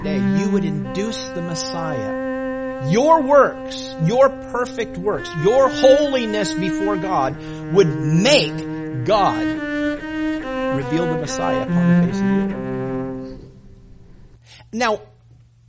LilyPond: \new Staff \with { instrumentName = "cello" } { \time 4/4 \tempo 4 = 144 g2 c'2~ | c'1~ | c'1~ | c'8 f'4 d'4 dis'4.~ |
dis'4. dis2~ dis8~ | dis2 dis'4 d'4 | dis'4 c'4 b4 c'4 | f4 g4 c2 | }